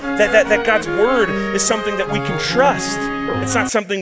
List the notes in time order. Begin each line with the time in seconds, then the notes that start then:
0.00 C#4 G#4 F5
0.22 B3
0.43 A#3 A#4 F#5
0.64 D#4 C5
0.82 G#3 F4 C#5 F5
1.05 C#4
1.24 G3 A#4 D#5
1.65 G#3 G#4 C5
2.07 C#3 C#5 F5
2.27 D#3
2.48 F3 C#4 G#4
2.70 F#3 D#5
2.87 G#3
3.31 G#2 C4
3.48 F#4